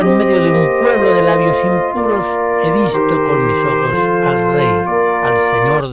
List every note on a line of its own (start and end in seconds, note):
0.00 0.51 C4
0.00 0.97 G4
0.00 1.95 C5
0.00 1.94 D#5
0.51 0.98 A#3
0.97 1.95 A3
0.97 2.90 F4
1.95 2.90 A#3
1.95 3.89 A#4
1.95 2.93 D5
2.90 3.87 D#3
2.90 3.90 G4
2.90 4.86 C5
3.90 4.85 F3
3.90 5.80 F4
3.90 4.86 A4
4.85 5.80 A#3
4.85 5.80 A#4
4.85 5.80 D5